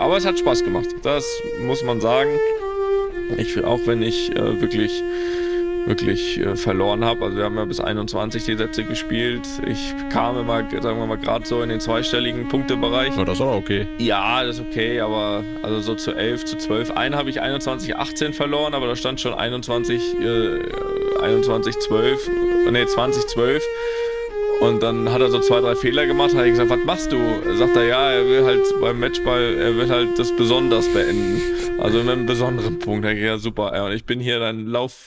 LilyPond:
\new Staff \with { instrumentName = "viola" } { \time 4/4 \tempo 4 = 58 f'4 ais'4 a'8 g'8 f'4~ | f'1 | dis'4 cis'2 dis'4 | cis'4 dis'2.~ |
dis'2. f'4 | g'4 gis'8 f'8 g'16 gis'16 ais'4 gis'8 | g'4 f'4 dis'8 f'8 g'4 | f'1 | }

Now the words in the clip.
Aber es hat Spaß gemacht. Das muss man sagen. Ich, auch wenn ich äh, wirklich wirklich äh, verloren habe. Also wir haben ja bis 21 die Sätze gespielt. Ich kam immer, sagen wir mal, gerade so in den zweistelligen Punktebereich. Ja, das ist aber okay. Ja, das ist okay, aber also so zu 11, zu 12. Einen habe ich 21, 18 verloren, aber da stand schon 21, äh, 21, 12, nee, 20, 12. Und dann hat er so zwei, drei Fehler gemacht, habe ich gesagt, was machst du? Sagt er, ja, er will halt beim Matchball, er will halt das besonders beenden. Also mit einem besonderen Punkt. Da ich, ja, super, ey, und ich bin hier dein